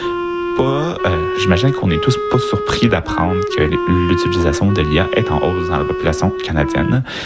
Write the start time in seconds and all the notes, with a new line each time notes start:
0.00 F4
0.95 F#4
1.84 G#4
3.04 D#4
3.26 G#4
3.49 F#4
3.70 F4
4.65 F#4
6.51 E4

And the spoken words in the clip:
pas, euh, j'imagine qu'on est tous pas surpris d'apprendre que l'utilisation de l'IA est en hausse dans la population canadienne.